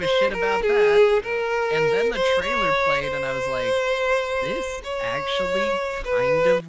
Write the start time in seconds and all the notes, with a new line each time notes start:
0.00 C5
0.33 A#4
0.62 G#4
1.23 A#4
2.13 C5
2.42 C#5
3.01 C5
4.83 C#5
6.04 B4